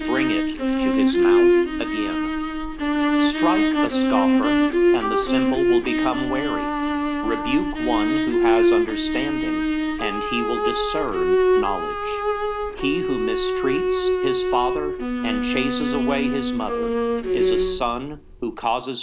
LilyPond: \new Staff \with { instrumentName = "viola" } { \time 4/4 \tempo 4 = 108 dis'4 c'4 f'4 dis'4~ | dis'4 d'4 dis'8. d'16 c'4 | d'8 f'8 g'8 c'8 f'8 dis'8 d'4~ | d'2 dis'4 f'4 |
dis'2 gis'2 | fis'4 gis'2 fis'4~ | fis'2. b4~ | b2 ais4 fis4 | }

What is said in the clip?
bring it to his mouth again. Strike a scoffer, and the simple will become wary. Rebuke one who has understanding and he will discern knowledge. He who mistreats his father and chases away his mother is a son who causes